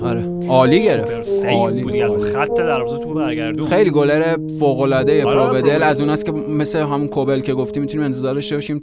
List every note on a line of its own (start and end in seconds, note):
0.00 0.62 F3
0.64 1.25 A#3
1.25 1.87 G3
1.87 2.48 G#3
2.48 3.10 A#3
3.10 4.96 D#3
4.97 8.67 G#3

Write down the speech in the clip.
آره. عالی گرفت. عالی، بود دیگه از. خط دروازه تو برگردون. خیلی گلر فوق العاده آره، پروودل. از اوناست که مثل همون کوبل که گفتی می‌تونیم انتظار داشته باشیم.